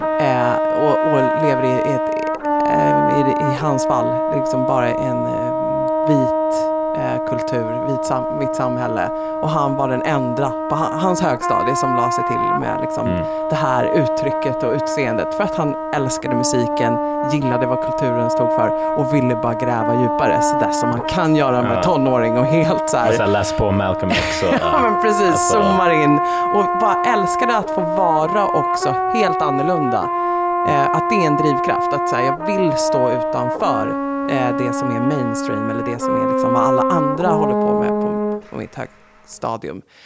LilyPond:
\new Staff \with { instrumentName = "trombone" } { \time 4/4 \tempo 4 = 50 dis'2 d'4 dis'4~ | dis'1~ | dis'4. f'4 dis'4.~ | dis'4. d'4 dis'4.~ |
dis'8 d'4 dis'2~ dis'8~ | dis'8 f'2~ f'8 dis'8 f'8 | fis'4 f'2 dis'4 | cis'2 c'4 gis4 | }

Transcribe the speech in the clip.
eh, och, och lever i ett, i, i hans fall, liksom bara en eh, vit eh, kultur, vit, sam, vitt samhälle. Och han var den enda på ha- hans högstadie som la sig till med liksom, Mm. det här uttrycket och utseendet. För att han älskade musiken, gillade vad kulturen stod för och ville bara gräva djupare. Så där som man kan göra med Ja. tonåring och helt så här. så läs på Malcolm X. Och, Ja, men precis. alltså- Zoomar in. Och bara älskade att få vara också helt annorlunda. Eh, att det är en drivkraft. Att så här, jag vill stå utanför eh, det som är mainstream eller det som är liksom vad alla andra håller på med på, på mitt högstadium.